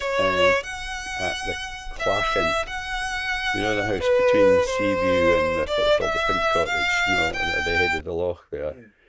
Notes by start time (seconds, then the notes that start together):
0.00 C#5
0.63 F#5
1.99 E5
2.66 F#5
4.00 B4
4.66 C5
5.67 D5
6.00 E5
6.65 F5
7.33 G5